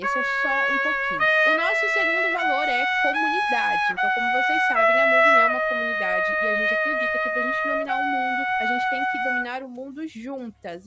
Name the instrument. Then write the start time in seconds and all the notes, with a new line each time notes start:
trumpet
0.02 C#5
1.19 D#5
1.58 E5
2.38 F#5
3.14 G#5
3.97 F#5
4.75 E5
5.49 D#5
7.88 F#5